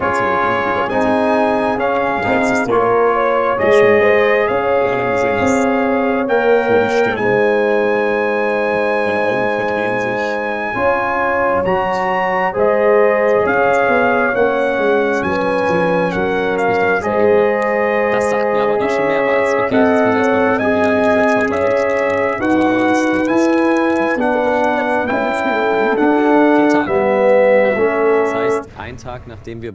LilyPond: <<
  \new Staff \with { instrumentName = "trumpet" } { \time 4/4 \tempo 4 = 67 cis''4 gis''4 f''4 cis''4 | dis''4 f''2 g''4 | gis''1~ | gis''4 ais''4 dis''4 f''4 |
fis''4 gis''4 fis''8 f''8 dis''4~ | dis''4 e''4 fis''4 gis''4 | e''4 fis''4 gis''4 fis''4 | g''4 fis''4 e''2 | }
  \new Staff \with { instrumentName = "horn" } { \time 4/4 gis'2. ais'8 cis''8~ | cis''8 c''8 cis''2. | c''1 | cis''2 c''4 cis''4~ |
cis''4 b'4 ais'4 c''4~ | c''4 cis''4 dis''8 cis''8 dis''4 | cis''4 b'2.~ | b'8 a'4. b'4 a'4 | }
  \new Staff \with { instrumentName = "trombone" } { \time 4/4 f'4 dis'4 cis'8 dis'8 f'4 | gis'2. ais'4 | dis'1 | f'4 fis'4 gis'2 |
cis'2. gis'4~ | gis'2 a'4 gis'4~ | gis'4 fis'4 e'4 d'4 | e'4 d'4 b4 cis'4 | }
  \new Staff \with { instrumentName = "tuba" } { \time 4/4 cis'4 c'4 cis'8 c'8 ais4 | gis4 cis'4 c'4 ais4 | gis1 | cis'4 fis4 gis4 cis'8 b8 |
ais8 gis8 fis8 f8 fis4 gis4~ | gis4 cis'4 c'2 | cis'4 dis'4 e'4 b4 | cis'4 d'4 g4 a4 | }
>>